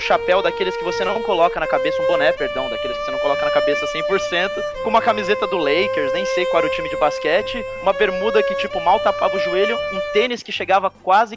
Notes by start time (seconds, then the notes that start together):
0.00 A#4
1.61 C5
2.37 D5
4.74 C5
7.91 C#5
8.69 D5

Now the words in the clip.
chapéu daqueles que você não coloca na cabeça, um boné, perdão, daqueles que você não coloca na cabeça 100%, com uma camiseta do Lakers, nem sei qual era o time de basquete, uma bermuda que, tipo, mal tapava o joelho, um tênis que chegava quase